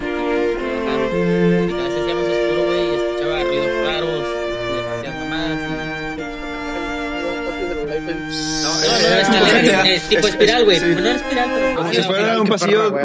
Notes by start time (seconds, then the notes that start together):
0.00 A#3 D4 F4 A#4
0.57 A3 C4 C5
0.85 G4
1.11 F3 F4 A4
1.68 A#3 A#4 D5
3.37 A3 C5
3.91 A#3 A#4 D5
4.50 A#2
5.05 D#3 D#4 G5
6.16 A#3 D4 F5
7.83 D#3 D#4 G5
10.12 D#4
10.64 D4 F4 G#5
11.20 C4 D#4 C5